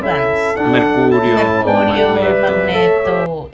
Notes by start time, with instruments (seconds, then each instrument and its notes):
0.00 tuba C#4, trombone E4, horn A4, trumpet E5
0.56 trombone D4, tuba D4, trumpet F#5
1.10 tuba C#4, trombone E4, trumpet A5
1.62 tuba B3, trombone D4, horn D5, trumpet G5
1.92 tuba A3, trumpet F#5
2.21 tuba G3, trombone B4, trumpet E5
2.72 tuba A3, trombone A4, horn C#5
3.03 trombone G4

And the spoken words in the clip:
bands. Ajá. Mercurio, Mercurio, Magneto. Magneto,